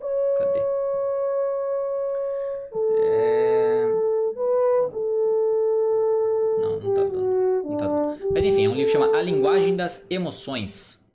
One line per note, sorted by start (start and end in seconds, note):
0.00 2.72 C#5
2.72 4.35 A4
4.35 4.90 B4
4.92 6.83 A4
6.83 7.09 G4
7.09 7.63 F#4
7.63 8.18 D4
8.20 8.74 G4
8.74 9.26 A4
9.26 9.80 G4